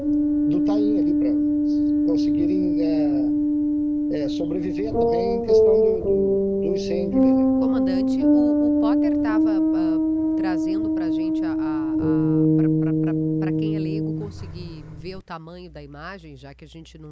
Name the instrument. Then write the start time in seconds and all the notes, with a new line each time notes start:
tuba
0.00 D4
4.94 A#3
5.45 A3
6.03 G3
7.12 C4
8.19 D4
9.28 D#4
12.00 D#3